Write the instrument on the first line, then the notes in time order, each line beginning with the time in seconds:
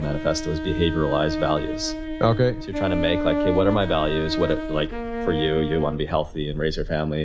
viola
0.00 D#4
2.72 D4
3.79 D#4
4.90 A#3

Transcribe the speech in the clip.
manifesto is behavioralize values. Okay. So you're trying to make like, okay, what are my values? What it- like for you, you want to be healthy and raise your family